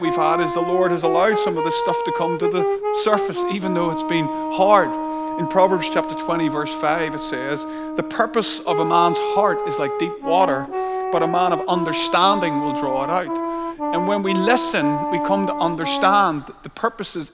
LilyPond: \new Staff \with { instrumentName = "saxophone" } { \time 4/4 \tempo 4 = 118 f'2 fis'8 gis'8 ais'4~ | ais'8. gis'16 g'8 gis'8 g'8 f'8 dis'4~ | dis'1~ | dis'1~ |
dis'4 gis'2. | cis'4 fis'2 e'4 | d'2 e'4 d'4 | e'4 d'2 cis'4 | }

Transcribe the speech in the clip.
we've had is the Lord has allowed some of this stuff to come to the surface, even though it's been hard. In Proverbs chapter 20, verse 5, it says, The purpose of a man's heart is like deep water, but a man of understanding will draw it out. And when we listen, we come to understand the purposes